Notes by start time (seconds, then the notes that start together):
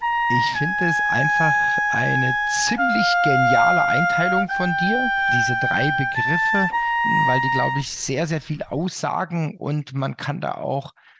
0.00 A#5
0.53 G#5
2.77 F5
4.48 G5
6.14 A5
6.71 A#5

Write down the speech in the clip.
ich finde es einfach eine ziemlich geniale Einteilung von dir, diese drei Begriffe, weil die, glaube ich, sehr, sehr viel aussagen und man kann da auch